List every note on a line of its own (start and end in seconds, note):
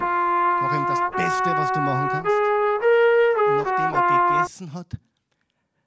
0.00 1.12 F4
1.12 2.24 F#4
2.24 2.80 G#4
2.81 3.36 A#4
3.36 3.64 G#4
3.64 3.92 F#4
3.94 4.47 F4